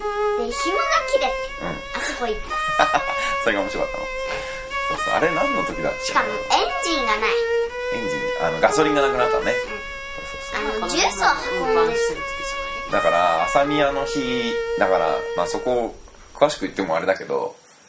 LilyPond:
\new Staff \with { instrumentName = "viola" } { \time 4/4 \tempo 4 = 121 gis'4 cis''4 c''4 cis''4~ | cis''4 dis''4 cis''4 c''4~ | c''4. cis''8 dis''8 cis''4 c''8~ | c''4. cis''4 ais'4 b'8~ |
b'4. gis'4 a'8 b'8 cis''8~ | cis''2. b'8 a'8 | ais'8 cis''4. dis''4 cis''8 gis'8 | ais'1 | }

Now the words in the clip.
で紐が切れてうん。あそこ行った。それが面白かったの。そうそうあれ何の時だっけ？なしかもエンジンがない。エンジンあのガソリンがなくなったのね、うん。そうそうそう。あのジュースを運んで運搬してる時じゃない？だから朝宮の日だから、まあ、そこを詳しく言ってもあれだけど